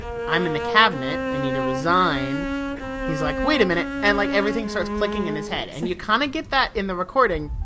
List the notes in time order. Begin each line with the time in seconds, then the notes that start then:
0.00 A#3
0.91 C4
1.83 C#4
2.79 C4
3.72 C#4
4.62 G#3